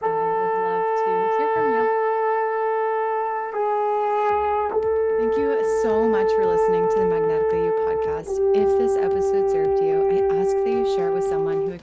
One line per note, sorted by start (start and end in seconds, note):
0.01 3.53 A4
3.53 4.71 G#4
4.72 8.25 A4
8.26 11.75 G4